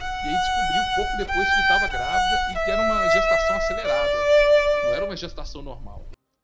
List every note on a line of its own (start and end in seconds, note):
0.00 1.27 F#5
1.27 1.90 G5
1.90 2.55 F#5
2.55 3.84 E5
3.84 5.13 D5